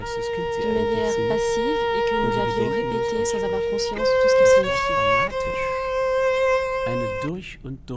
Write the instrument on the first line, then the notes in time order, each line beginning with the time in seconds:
violin
0.00 A#4
3.97 C5
4.63 C#5
5.30 C5